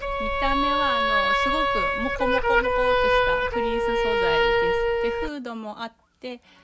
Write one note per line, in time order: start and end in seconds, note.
0.00 2.19 C#5
2.19 2.41 B4
2.42 2.62 A#4
2.62 3.50 B4
3.51 5.28 A#4